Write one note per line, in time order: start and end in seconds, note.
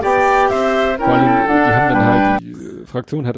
0.00 0.50 B3
0.00 0.95 G4
0.00 0.49 D5
0.00 0.49 G5
0.49 0.98 C4
0.49 0.98 C5
0.49 0.97 E5
0.98 1.45 C#4
0.98 1.46 E4
0.98 1.22 A#4
0.98 1.47 G5
1.24 1.93 A4
1.46 2.39 D4
1.46 1.93 D4
1.46 1.92 F#5
1.92 2.39 G3
1.92 2.39 B4
1.92 2.39 G5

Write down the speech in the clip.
Das ist echt, vor allen Dingen, äh, die haben dann halt, die äh, Fraktion hat